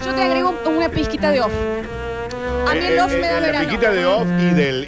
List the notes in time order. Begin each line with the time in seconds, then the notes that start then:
0.00 C4
0.45 A#3
0.94 A3
1.19 G3
1.37 A3
1.85 A#3
2.30 B3
2.78 C#4
3.28 D4
3.71 A#3
3.95 C4
4.17 F3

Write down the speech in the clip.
Yo te agrego un- una pizquita de off. A mí Eh, el off eh, me da eh, La verano. piquita de off y del.